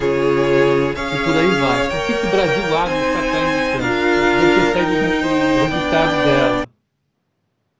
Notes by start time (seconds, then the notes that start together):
0.00 C#3 F4 G#4 C#5
0.95 C#4 G#4 C#5 F5
1.89 A#3 A#4 G5
2.84 C4 D#4 C5 G#5
3.80 D4 F4 A#4 F5
4.73 D#4 G5
5.22 C5
5.68 B3 D4 D5